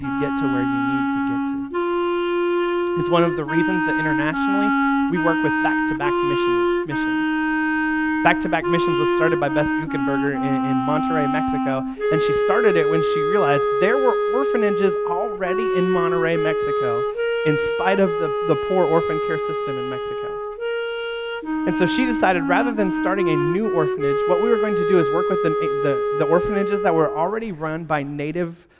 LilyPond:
\new Staff \with { instrumentName = "clarinet" } { \time 4/4 \tempo 4 = 70 cis'2 f'2 | dis'4 cis'4 dis'4 f'4 | dis'2 f'4 dis'8 cis'8 | c'2 gis'2~ |
gis'2 fis'4 gis'4 | ais'4 gis'2. | ais'4 dis'4 cis'8 dis'8 f'8 fis'8 | gis'1 | }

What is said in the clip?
you get to where you need to get to. It's one of the reasons that internationally we work with back to back missions. Back to Back Missions was started by Beth Guckenberger in, in Monterrey, Mexico, and she started it when she realized there were orphanages already in Monterrey, Mexico, in spite of the, the poor orphan care system in Mexico. And so she decided rather than starting a new orphanage, what we were going to do is work with the, the, the orphanages that were already run by native